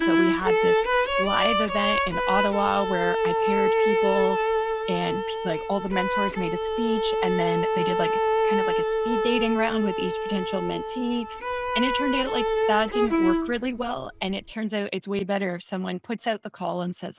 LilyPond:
\new Staff \with { instrumentName = "violin" } { \time 4/4 \tempo 4 = 142 e'4 a'4 b'8 cis''8 d''4 | cis''4 b'4 a'2~ | a'1~ | a'2 b'4 a'4~ |
a'1~ | a'1~ | a'2. b'4~ | b'4 a'4. gis'8 e'4 | }